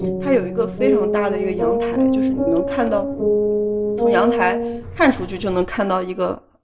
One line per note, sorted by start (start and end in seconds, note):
0.00 0.77 F#3
0.77 1.57 G#3
1.58 1.95 A#3
1.95 2.35 C4
2.36 3.16 C#4
3.19 3.97 G#3
3.97 4.77 A#3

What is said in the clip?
它有一个非常大的一个阳台，就是你能看到从阳台看出去就能看到一个